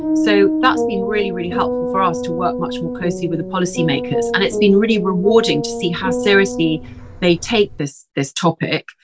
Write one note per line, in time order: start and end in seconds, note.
0.00 0.74 D#4
0.74 1.49 A#3
1.50 3.00 B3
3.01 3.75 F#3
3.75 4.11 B3
4.11 4.48 A#3
4.51 5.23 G#3
5.23 5.98 A#3
6.04 6.79 B3